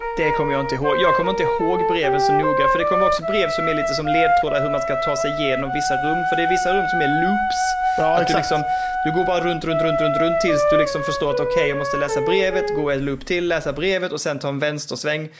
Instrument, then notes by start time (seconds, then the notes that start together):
flute
0.00 A#4
0.83 C5
1.23 A#4
1.58 A4
2.02 G4
2.42 C5
2.78 D5
3.21 E5
4.04 F5
4.45 E5
5.63 F#5
9.66 E5
10.47 D5
10.85 C#5
11.28 B4
11.67 C#5
12.07 A4
12.48 G#4